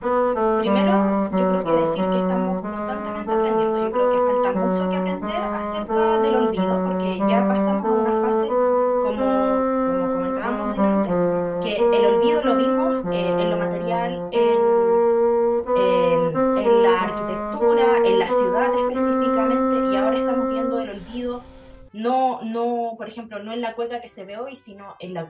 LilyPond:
\new Staff \with { instrumentName = "bassoon" } { \time 4/4 \tempo 4 = 92 b8 a8 g4 fis8 e8 fis4 | gis4 a4 b4 fis4 | gis4 a4 fis4 g4 | a4 b4 c'2 |
gis8 g8 f4 ais4 c'4 | f2 ais2 | b4 c'8 ais8 gis4 ais4 | b4 c'2. | }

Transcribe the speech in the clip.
Primero, yo creo que decir que estamos constantemente aprendiendo. Yo creo que falta mucho que aprender acerca del olvido, porque ya pasamos a una fase como, como comentábamos delante, que el olvido lo vimos eh, en lo material, en, en, la arquitectura, en la ciudad específicamente, y ahora estamos viendo el olvido no, no, por ejemplo, no en la cueca que se ve hoy, sino en la